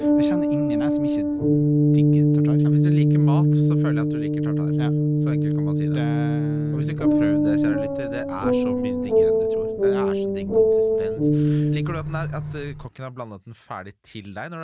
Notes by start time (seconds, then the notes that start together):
0.00 D4
1.40 D3
7.01 D4
7.71 C#4
8.43 B3
9.09 A3
9.78 G3
10.50 A3
11.17 D3